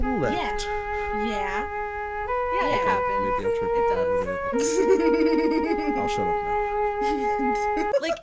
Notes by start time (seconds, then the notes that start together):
0.02 G#4
2.26 B4
3.43 A#4
3.95 B4
4.25 C#5
4.53 A#4
5.65 G#4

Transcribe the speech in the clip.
left. Yeah. Yeah. Yeah, Yeah. it happens. Maybe I'm tripping. It I have a does. minute. Okay. I'll shut up now. like